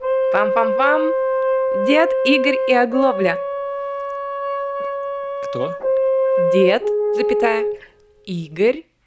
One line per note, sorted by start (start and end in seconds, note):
0.00 2.90 C5
2.90 5.81 C#5
5.81 6.78 C5
6.80 7.77 G#4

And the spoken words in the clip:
Пам-пам-пам. Дед, Игорь и Оглобля. Кто? Дед, запятая, Игорь